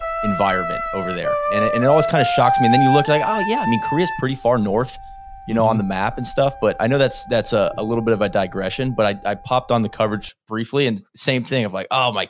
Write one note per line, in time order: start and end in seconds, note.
0.00 1.18 E5
1.21 1.81 D5
1.81 2.12 E5
2.12 2.42 F5
2.42 3.03 G5
3.03 4.24 A5
4.24 10.29 G5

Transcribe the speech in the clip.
environment over there. And it, and it always kind of shocks me. And then you look like, oh yeah, I mean Korea's pretty far north, you know, mm-hmm. on the map and stuff. But I know that's that's a, a little bit of a digression. But I, I popped on the coverage briefly and same thing of like, oh my